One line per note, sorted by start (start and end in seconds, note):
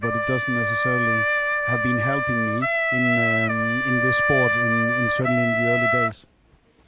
0.02 2.61 D5
2.61 3.48 E5
3.48 5.22 D5
5.24 6.11 E5